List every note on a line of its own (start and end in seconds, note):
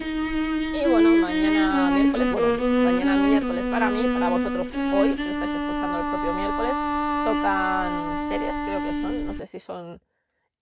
0.00 0.84 D#4
0.84 1.26 E4
1.28 1.70 D#4
1.70 2.13 C#4
2.15 2.37 B3
2.37 2.58 A#3
2.58 3.01 B3
3.01 3.41 C#4
3.41 4.70 B3
4.73 5.16 C#4
5.17 9.40 D4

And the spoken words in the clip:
Y bueno, mañana miércoles, bueno, mañana miércoles para mí, para vosotros hoy, si lo estáis escuchando el propio miércoles, tocan series, creo que son, no sé si son